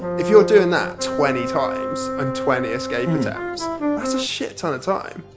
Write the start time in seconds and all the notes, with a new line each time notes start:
0.00 F3
0.96 C4
3.34 F4
3.58 E4
3.79 D4
4.00 C4